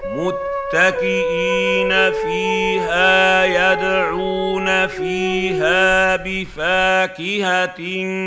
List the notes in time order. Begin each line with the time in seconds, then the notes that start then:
0.00 C#5
0.93 B4
1.94 A4
2.95 G#4
4.91 F#4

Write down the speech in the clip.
متكئين فيها يدعون فيها بفاكهه